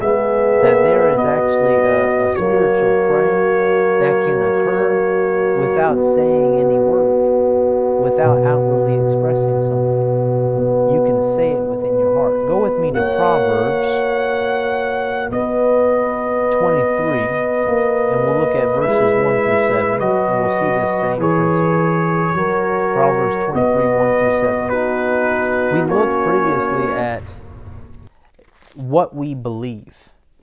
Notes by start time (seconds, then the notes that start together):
0.00 G#3 B3 G#4 E5
0.59 A#3
1.15 B3 F#4 D#5
2.35 F#3 A#3 C#5
5.88 B3 D#5
8.23 B2
10.56 B3
11.76 F#4 B4
12.94 A#3 C#5 F#5
15.30 B3 B4 D#5
17.66 A#3
18.81 G#3 E4 E5
19.99 F#3 F#4 D#5
21.17 E3 G#4 C#5
22.34 F#3 F#4 A#4
23.53 B3 B4 D#5
24.68 D#4 F#4 B4
25.87 A#3 C#4 C#5